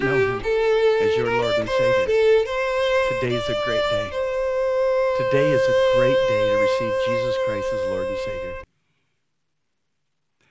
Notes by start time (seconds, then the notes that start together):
0.00 G4
0.43 A4
1.24 A#4
1.42 D5
1.66 C5
2.06 A4
2.45 C5
3.30 D5
4.11 C5